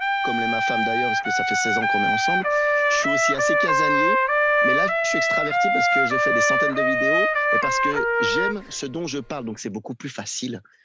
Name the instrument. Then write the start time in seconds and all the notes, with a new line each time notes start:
trumpet
0.00 G5
1.24 F#5
1.82 G5
2.44 D5
3.03 E5
3.37 D5
3.68 C5
4.27 D5
4.88 E5
5.50 F5
6.10 D5
6.74 D#5
7.34 D5
7.62 C5
7.95 A#4